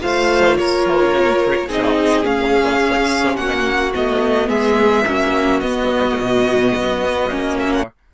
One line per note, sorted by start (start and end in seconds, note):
0.00 0.57 A3
0.00 1.68 F4
0.00 0.58 C5
0.00 0.56 F5
0.56 1.69 A#3
0.56 1.67 A#4
0.56 1.68 C#5
1.67 2.25 C4
1.67 2.24 D#4
1.67 3.35 G#4
1.67 2.24 D#5
2.24 3.92 C#4
2.24 3.37 C#4
2.24 3.36 F5
3.36 3.93 A#3
3.36 4.48 F#4
3.36 3.92 F#5
3.93 4.48 A3
3.93 5.05 B3
3.93 4.49 D#5
4.48 5.04 G#3
4.48 5.04 G#4
4.48 5.60 E5
5.07 5.61 A#3
5.07 5.63 C#4
5.07 7.84 F#4
5.60 6.17 B3
5.60 7.30 B3
5.60 7.56 D#5
6.20 6.75 B2
6.75 7.30 B3
7.30 7.84 A#3
7.30 7.84 C#4
7.59 7.72 E5
7.72 7.84 F#5